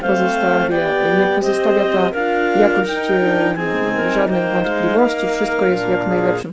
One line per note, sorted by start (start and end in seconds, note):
0.00 0.71 A3
0.00 0.72 C4
0.00 0.70 C5
0.00 0.70 F5
0.70 1.42 B3
0.70 2.15 G4
0.70 1.42 D5
0.70 1.41 G5
1.42 2.13 C4
1.42 2.11 C5
1.42 2.13 D#5
2.11 2.84 D4
2.11 2.87 F4
2.11 3.54 A#4
2.11 2.85 F5
2.84 3.55 D#4
2.84 3.20 D#4
2.84 3.55 G5
3.20 3.56 D4
3.55 4.27 C4
3.55 5.70 D#4
3.55 3.92 G#4
3.55 4.26 G#5
3.94 4.28 A#4
4.28 4.65 A#3
4.28 5.00 C5
4.28 4.63 G5
4.63 4.99 G#3
4.63 6.42 F5
4.99 5.70 A#3
4.99 6.07 A#4
5.70 6.42 A#2
5.70 6.41 D4
6.07 6.42 G#4